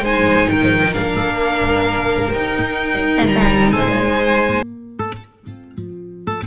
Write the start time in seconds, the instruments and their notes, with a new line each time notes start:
0.00 cello G#3, viola D#4, violin C5 G#5
0.49 cello D#3, violin A#4 G5
0.93 cello A#3, viola D4, violin F5
2.33 viola D#4, cello D#4, violin G5
3.26 cello G3, violin A#5
3.71 cello G#3, violin C5 G#5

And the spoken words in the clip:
那感谢各位的收听，大家再见，对，拜拜。拜拜。